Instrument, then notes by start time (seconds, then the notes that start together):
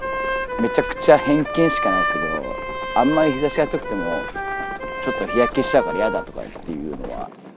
oboe
0.00 C5
0.47 B4
0.95 C5
1.44 D5
2.42 C5
3.83 B4
4.34 G4
4.79 C5
5.26 D5
5.54 C5
5.77 A#4